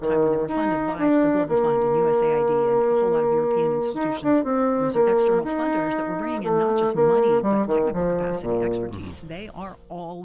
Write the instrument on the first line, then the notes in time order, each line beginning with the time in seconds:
bassoon
0.00 D#3
0.47 D#4
0.98 D4
1.48 A#3
3.94 D#4
4.23 D4
4.44 C4
4.93 A#3
5.43 D#4
6.43 A3
6.94 A#3
7.42 G3
7.66 D#3
7.93 F3
8.40 A#2